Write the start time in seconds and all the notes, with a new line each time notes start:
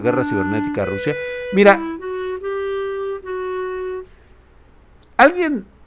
0.00 D4
0.79 B4
1.61 E4
1.98 F#4
2.40 G4
3.23 F#4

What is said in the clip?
guerra cibernética a Rusia? Mira, ¿alguien